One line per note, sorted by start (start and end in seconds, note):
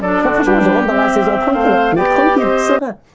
0.00 0.22 F#3
0.00 0.87 D4
0.00 0.23 A4
0.00 0.43 D5
0.23 0.44 D3
0.23 0.44 F#4
0.44 0.88 G3
0.44 1.53 G4
0.44 0.87 B4
0.87 1.95 C4
0.87 1.53 C4
0.87 1.52 E5
1.52 1.96 A3
1.52 1.95 C5
1.52 1.95 F5
1.95 2.39 B3
1.95 2.79 G4
1.95 2.38 D5
1.95 2.37 G5
2.37 2.79 C4
2.37 2.79 C5
2.37 2.79 D#5